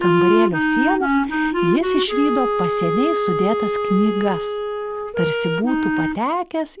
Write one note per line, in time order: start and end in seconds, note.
0.00 0.51 F4
0.51 1.00 D#4
1.00 1.25 C#4
1.28 1.52 D#4
1.52 1.78 F4
1.80 2.05 F#4
2.07 5.13 G#4
5.13 5.63 A#4
5.63 6.14 D#4